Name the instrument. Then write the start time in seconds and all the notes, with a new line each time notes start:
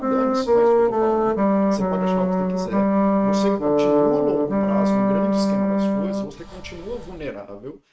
bassoon
0.00 C4
0.46 A#3
0.90 A3
1.35 G3
1.78 F#3
2.71 G3
3.59 D3
4.49 G3